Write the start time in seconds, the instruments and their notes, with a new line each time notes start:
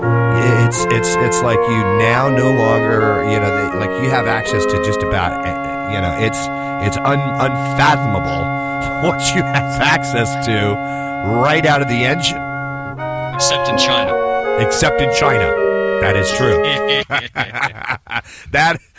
0.00 tuba A#2, trombone C#4, horn F4, trumpet A#4
0.72 tuba F3, trombone F4, horn A4, trumpet C5
1.48 tuba A#3, horn A#4, trumpet C#5
2.23 tuba C4, trombone D#4, horn G#4, trumpet D#5
2.96 trombone C#4, tuba C#4, trumpet F5
3.70 tuba F#3, horn A#4, trumpet D#5
4.43 tuba G#3, trombone C4, horn G#4
5.17 tuba C#3, trombone C#4, trumpet F5
12.97 trombone D#4, trumpet F#5
13.32 trombone F4, horn C#5, trumpet G#5
13.71 tuba C4
14.07 tuba A#3, trombone F#4, trumpet F#5
14.43 trombone G#4, horn C5
14.78 trombone A#4, horn C#5
14.85 trumpet F5
15.20 tuba G#3
15.56 tuba G3, trumpet D#5
16.29 tuba G#3, trombone G#4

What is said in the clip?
It's it's it's like you now no longer you know they, like you have access to just about eh, you know it's it's un, unfathomable what you have access to right out of the engine. Except in China. Except in China, that is true. that